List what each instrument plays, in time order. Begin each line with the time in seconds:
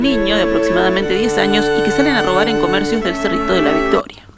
0.00 cello A3, viola E4, violin A4 C#5
1.00 cello D3, viola D4, violin F#5
3.01 cello A3, viola C#4, violin E5
3.55 violin G4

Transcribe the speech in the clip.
niño de aproximadamente 10 años y que salen a robar en comercios del Cerrito de la Victoria.